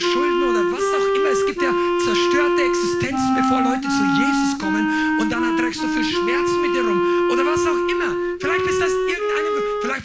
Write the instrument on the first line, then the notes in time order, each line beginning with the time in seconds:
clarinet
0.00 F4
0.76 G4
1.55 F4
3.09 C4
3.81 C#4
4.59 D#4
5.33 E4
5.75 D#4
6.11 F4
8.39 F#4
9.15 G#4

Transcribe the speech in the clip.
Schulden oder was auch immer. Es gibt ja zerstörte Existenzen, bevor Leute zu Jesus kommen und dann trägst du viel Schmerzen mit dir rum oder was auch immer. Vielleicht bist das irgendeinem, vielleicht